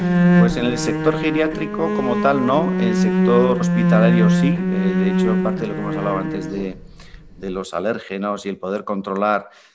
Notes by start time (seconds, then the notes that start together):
0.00 F3
0.49 D#3
1.53 G#3
2.53 F#3
3.54 F3
4.57 F#3
5.56 D#3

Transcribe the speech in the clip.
Pues en el sector geriátrico como tal no, en el sector hospitalario sí. Eh, de hecho, parte de lo que hemos hablado antes de, los alérgenos y el poder controlar